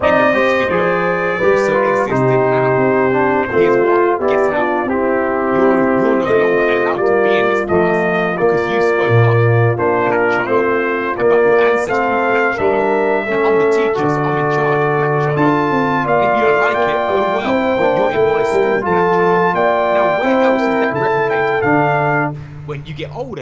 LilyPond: <<
  \new Staff \with { instrumentName = "trumpet" } { \time 4/4 \tempo 4 = 86 dis''4 d''2 c''4~ | c''2 d''4 g'4~ | g'4 dis''4 d''4 dis''4 | d''2 c''8 ais'8 c''4 |
d''4 f''4 e''2 | d''2 a''4 f''4 | g''2. a''4 | g''2 a''8 g''8 f''4 | }
  \new Staff \with { instrumentName = "horn" } { \time 4/4 d''8 c''4. b'4 g'4~ | g'4 f'4 g'8 f'8 e'4~ | e'4 f'2.~ | f'1~ |
f'4 a'4 ais'4 a'4~ | a'2. d''4~ | d''4 c''4 ais'4 a'4 | d''4 c''8 ais'8 a'2 | }
  \new Staff \with { instrumentName = "trombone" } { \time 4/4 dis'8 g'8 gis'4 g'8 f'8 dis'4~ | dis'8 d'8 c'8 f'8 e'8 d'8 c'4~ | c'2 ais4 a4 | ais2 d'4 c'4 |
ais4 c'4 d'4 cis'4 | fis'2 f'2~ | f'4 e'8 d'8 e'4 f'4~ | f'4 e'2 d'4 | }
  \new Staff \with { instrumentName = "tuba" } { \time 4/4 c'4 f4 g4 c4 | c'4 a4 b4 c'4~ | c'4 a4 g4 f4 | ais4 ais,4 ais4 a4 |
ais4 a4 g4 a4 | d2 d'8 c'8 ais8 a8 | ais8 g8 c'8 ais8 a8 g8 f4 | ais4 c'4 cis4 d4 | }
>>